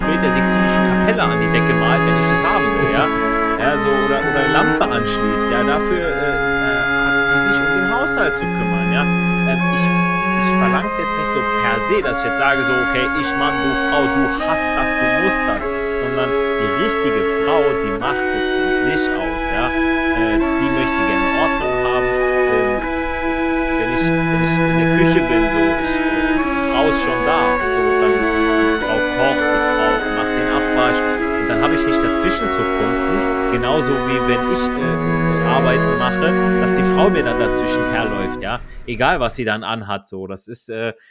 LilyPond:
<<
  \new Staff \with { instrumentName = "oboe" } { \time 4/4 \tempo 4 = 50 gis'4 cis''2 dis''8 fis''8 | dis''4 f''2 gis''4~ | gis''4 dis''4 f''4 fis''4 | gis''4 e''2 fis''4 |
gis''4 a''4. gis''4.~ | gis''2. fis''4~ | fis''2 e''2 | dis''4 cis''2 b'4 | }
  \new Staff \with { instrumentName = "trumpet" } { \time 4/4 dis'4 gis'4. e'8 a'4 | gis'1 | cis''4 c''4 cis''2 | dis''4 cis''2 b'4~ |
b'4 cis''4 dis''4 b'4~ | b'2 cis''2 | b'8 a'8 gis'2 fis'4~ | fis'4 gis'4 fis'2 | }
  \new Staff \with { instrumentName = "viola" } { \time 4/4 c'4 cis'2. | c'4 cis'2. | gis'2. cis'4 | dis'4 gis'4 a'4 fis'4 |
e'2 fis'4 e'4~ | e'2. fis'8 e'8 | d'4 dis'4 e'4 cis'4 | b4. ais16 gis16 ais4 dis'4 | }
  \new Staff \with { instrumentName = "cello" } { \time 4/4 fis4 e4 a4 gis8 dis8 | gis4 cis2 f4~ | f8 fis8 gis4 cis'4 ais4 | c'4 cis'2 dis'4 |
e'4 cis'4 b4 e'4 | e4 e'8 dis'8 cis'8 b8 a4 | b4 c'4 cis'4 ais4 | b4 e4 fis4 b,4 | }
>>